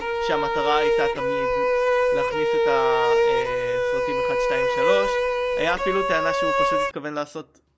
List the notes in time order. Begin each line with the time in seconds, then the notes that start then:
0.00 A#4
1.16 B4
2.31 A#4
3.45 B4
5.77 C#5